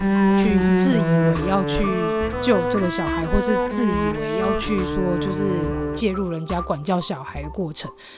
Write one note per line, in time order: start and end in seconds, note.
0.00 0.46 G3
0.46 0.91 F#3
0.91 1.37 E3
1.38 1.85 D3
1.85 2.31 A3
2.31 2.77 B3
2.80 3.24 E4
3.24 3.70 B3
3.70 4.15 G#3
4.15 4.61 A3
4.64 6.00 D3